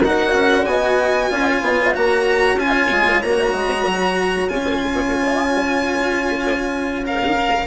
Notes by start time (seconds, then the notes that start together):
0.00 D#4 F#4 A#4 F#5
0.33 C#4
0.65 B3 D#5 G#5
1.30 C#4 F4 C#5
1.61 B3
1.94 A#3 F#4 A#5
2.54 C#4 F4 G#5
2.91 G#3
3.21 A#3 F#4 A#5
3.53 G#3
3.86 F#3
4.48 C#4 F4 G#5
7.05 A#4 F5